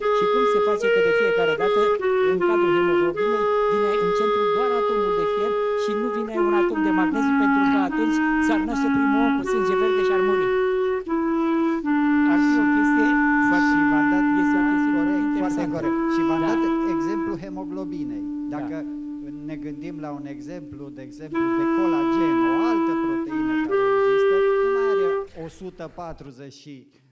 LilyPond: \new Staff \with { instrumentName = "clarinet" } { \time 4/4 \tempo 4 = 76 gis'4 ais'4 gis'8 fis'8 f'4 | gis'1 | f'8 dis'8 cis'4 dis'4 cis'4 | fis'2 e'4 d'4~ |
d'1 | e'2 d'2~ | d'2. e'4~ | e'4. dis'8 g'2 | }